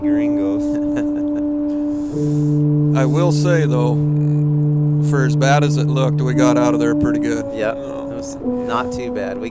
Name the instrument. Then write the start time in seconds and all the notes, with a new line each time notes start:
tuba
0.00 D4
2.12 D3
6.32 D4
7.34 C#4
8.44 B3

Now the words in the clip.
gringos. I will say though, for as bad as it looked, we got out of there pretty good. Yep, Oh. it was not too bad. We